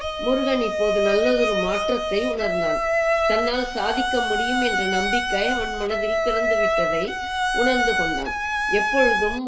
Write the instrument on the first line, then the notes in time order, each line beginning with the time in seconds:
violin
0.00 D#5
2.38 E5
3.53 F#5
5.89 E5
7.06 F#5
8.25 G#5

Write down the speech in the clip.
முருகன் இப்போது நல்லதொரு மாற்றத்தை உணர்ந்தான். தன்னால் சாதிக்க முடியும் என்ற நம்பிக்கை அவன் மனதில் பிறந்து விட்டதை உணர்ந்து கொண்டான். எப்பொழுதும்